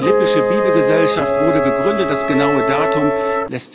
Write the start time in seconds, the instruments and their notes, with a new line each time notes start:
0.00 tuba G#3, trombone G#4, horn C5, trumpet D#5
1.15 tuba C#4, horn C#5, trumpet E5
2.30 trombone A4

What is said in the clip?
Lippische Bibelgesellschaft wurde gegründet. Das genaue Datum lässt